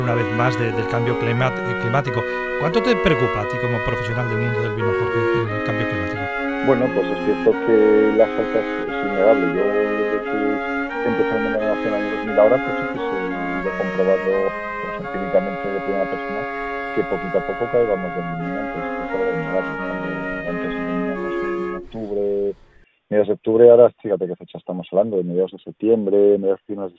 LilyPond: <<
  \new Staff \with { instrumentName = "trumpet" } { \time 4/4 \tempo 4 = 88 b'4 fis''2 dis''4 | e''4 dis''4 b'4 cis''4 | dis''4 f''8 fis''8 gis''4 fis''4~ | fis''4 f''4 dis''4 f''4 |
g''4 gis''4 f''4 fis''8 f''8 | dis''2 f''2~ | f''1~ | f''4 dis''2 cis''4 | }
  \new Staff \with { instrumentName = "trumpet" } { \time 4/4 fis'4. gis'8 ais'4 b'4 | cis''4 b'2 ais'4 | gis'2. ais'4 | gis'1 |
ais'4 gis'2 cis''4~ | cis''4 c''4 cis''2~ | cis''2. gis'4 | ais'2 gis'2 | }
  \new Staff \with { instrumentName = "viola" } { \time 4/4 dis'4 cis'4 fis'2~ | fis'2 gis'4 fis'8 f'8 | dis'4 cis'4. c'8 cis'4 | dis'4 cis'4 gis4 cis'4~ |
cis'4 dis'4 cis'2 | ais'4 gis'2.~ | gis'2. cis'4~ | cis'2 c'4 f'4 | }
  \new Staff \with { instrumentName = "bassoon" } { \time 4/4 b4 ais4 fis4 b4 | ais4 b4 gis4 ais4 | c'4 cis'4 f4 ais4 | c'4 cis'4 c'4 cis'4 |
ais4 c'4 cis'8 c'8 ais8 gis8 | fis4 gis4 cis2~ | cis2. cis'8 c'8 | ais8 gis8 fis4 gis4 cis4 | }
>>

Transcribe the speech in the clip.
una vez más de, del cambio climático. ¿Cuánto te preocupa a ti como profesional del mundo del vino, Jorge, el cambio climático? Bueno, pues es cierto que las altas es innegable. Yo desde que empecé el mundo de la energía en el año 2000 ahora, pues sí que se he ido comprobando digamos, empíricamente de primera persona que poquito a poco cada vez vamos vendimiando, entonces eso es algo innegable. Cuando antes vendimos en octubre, mediados de octubre, ahora fíjate qué fecha estamos hablando, de mediados de septiembre, mediados de